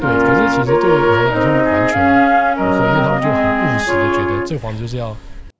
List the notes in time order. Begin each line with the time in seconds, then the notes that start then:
0.00 A#2 C#4 F4 A#4
0.64 A#3 F4 A#4 C#5
1.28 C4 D#4 D#5
1.64 G#4
1.91 C#4 F5
2.56 F#3 A#4 D#5
2.90 C4
3.08 A#3
3.18 G#3 C4 G#4
3.85 C#3 F4 C#5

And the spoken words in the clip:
对，可是其实对荷兰来说，他们完全不会，因为他们就很务实的觉得这个房子就是要